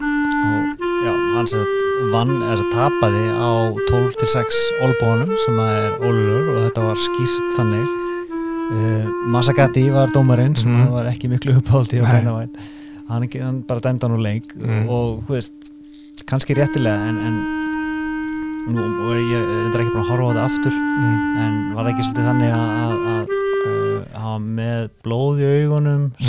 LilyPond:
\new Staff \with { instrumentName = "clarinet" } { \time 4/4 \tempo 4 = 80 d'4 f'4 g'4 f'4~ | f'4 g'8 a'8 ais'4 a'4 | g'4 f'2 e'4 | f'4 dis'4 d'2~ |
d'1~ | d'2 dis'2~ | dis'4 f'2 d'4~ | d'4 c'8 d'8 dis'8 f'8 g'4 | }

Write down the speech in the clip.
Og já, hann sagt vann, eða sagt tapaði á 12 til 6 olbónum sem er ólulur og þetta var skýrt þannig uh, Masagati var dómarinn sem Mhm. var ekki miklu uppáldi hann, hann bara dæmdi hann úr leik Mm. og þú veist, kannski réttilega en, en nú og ég er ekki búin að horfa á þetta aftur mm. en var það ekki svolítið þannig að, uh, hafa með blóð í augunum Mhm.